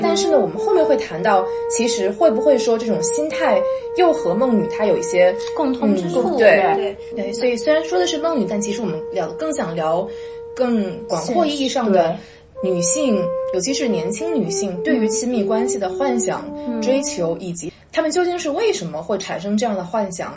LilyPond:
\new Staff \with { instrumentName = "horn" } { \time 4/4 \tempo 4 = 110 g'4 a'4 ais'2 | a'4 ais'4 c''4 ais'4~ | ais'2~ ais'8. f'4 g'16~ | g'8. ais'2.~ ais'16~ |
ais'1~ | ais'2. c''4~ | c''4 ais'4 a'8 g'8 a'4 | g'4 fis'4 d'2 | }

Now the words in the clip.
但是呢，我们后面会谈到，其实会不会说这种心态又和梦女她有一些共通之处？对对对，所以虽然说的是梦女，但其实我们聊更想聊更广阔意义上的女性，尤其是年轻女性对于亲密关系的幻想、追求以及。他们究竟是为什么会产生这样的幻想？